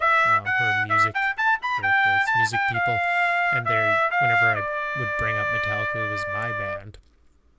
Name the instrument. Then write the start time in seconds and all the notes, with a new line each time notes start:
trumpet
0.00 E5
0.44 F#5
0.88 E5
1.14 G5
1.37 A5
1.62 B5
1.82 G5
2.26 A5
2.52 G5
2.74 F5
3.64 E5
4.10 F5
4.54 D5